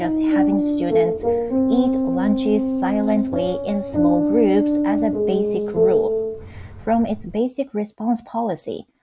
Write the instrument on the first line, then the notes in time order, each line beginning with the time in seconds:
tuba
0.00 D#4
0.30 D4
0.89 A3
1.23 A#3
1.50 C4
3.32 C#4
3.93 D4
5.13 G#3
5.74 A3